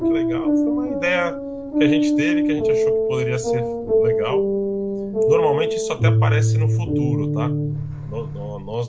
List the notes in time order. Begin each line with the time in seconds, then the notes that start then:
0.00 E4
0.42 D4
0.86 C#4
1.72 D4
2.58 A3
3.43 A#3
3.87 A3
4.28 G3
5.13 A3
6.00 A2
6.86 D3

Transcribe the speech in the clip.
que legal. Foi uma ideia que a gente teve, que a gente achou que poderia ser legal. Normalmente isso até aparece no futuro, tá? Nós